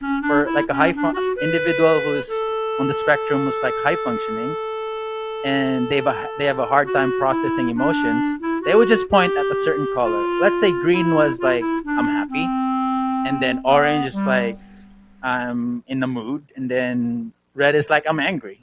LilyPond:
\new Staff \with { instrumentName = "clarinet" } { \time 4/4 \tempo 4 = 132 cis'8 d'8 e'8 cis'8 d'8 fis'8 b'4~ | b'4 a'2.~ | a'1~ | a'2. fis'4 |
e'4 d'4. e'8 fis'4 | g'2 f'2 | e'4 f'8 e'8 d'4 c'4~ | c'2 b4 g4 | }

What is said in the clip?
for like a high fun- individual who's on the spectrum who's like high functioning, and they've a, they have a hard time processing emotions. They would just point at a certain color. Let's say green was like I'm happy, and then orange is like I'm in the mood, and then red is like I'm angry.